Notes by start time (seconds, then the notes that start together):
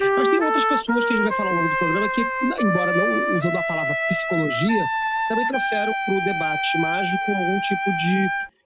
0.00 G4
0.40 A4
0.87 A#4
1.30 C5
2.57 D5
3.41 E5
4.68 A5
5.52 G5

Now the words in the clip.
Mas tem outras pessoas que a gente vai falar ao longo do programa que, embora não usando a palavra psicologia, também trouxeram para o debate mágico algum tipo de